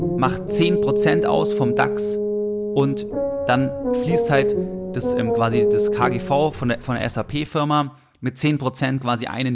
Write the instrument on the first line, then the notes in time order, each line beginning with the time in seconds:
tuba
0.00 F3
0.23 F#3
0.46 G#3
3.12 C#4
3.83 B3
4.09 A#3
4.31 G#3
4.54 F#3
5.02 B3
5.26 A#3
5.51 G#3
6.00 F#3